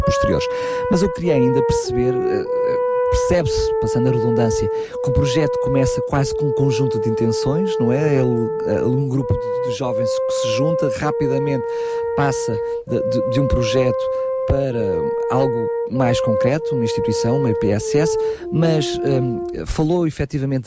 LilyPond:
\new Staff \with { instrumentName = "horn" } { \time 4/4 \tempo 4 = 98 cis''8 b'4. ais'4 fis'4 | b'4. a'2~ a'8 | b'2 a'2~ | a'2. b'4 |
c''2 ais'2~ | ais'4 c''2. | ais'2 c''4 ais'4~ | ais'4 a'4 f'2 | }